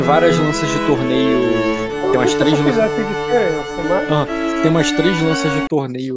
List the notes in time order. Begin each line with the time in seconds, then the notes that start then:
0.00 E3 B3 G#4 E5
0.48 G#3 E4 B4
0.95 A3 A4 C#5
1.42 A2
1.89 D3 D4 F#5
3.81 D4
4.26 C#4 E4 E5
4.73 D4 F#5
5.01 B4
5.20 A#3 C#4 C#5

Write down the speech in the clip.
várias lanças de torneio. Não Tem umas três lanças. diferença, mas. Ah, tem umas três lanças de torneio